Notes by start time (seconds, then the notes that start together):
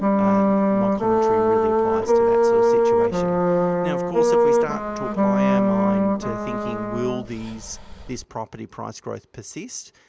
0.00 G3
0.98 A3
2.06 A#3
3.10 F3
4.13 A#3
4.67 G#3
5.15 G3
6.20 G#3